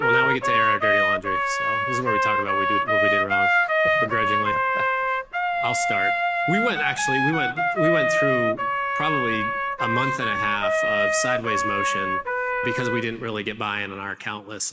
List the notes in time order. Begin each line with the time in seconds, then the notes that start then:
0.00 A#4
0.41 C#5
0.80 D#5
1.24 C#5
2.05 C5
2.46 C#5
2.87 D#5
3.29 F5
3.67 D#5
4.09 C#5
4.45 C5
5.32 F5
6.75 F#5
6.96 G#5
7.32 F#5
7.56 F5
7.75 D#5
8.57 C#5
9.78 C5
10.19 C#5
10.61 D#5
11.43 C#5
12.25 B4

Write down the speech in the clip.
Well, now we get to air our dirty laundry. So this is where we talk about what we did wrong, begrudgingly. I'll start. We went actually, we went We went through probably a month and a half of sideways motion because we didn't really get buy-in on our account list.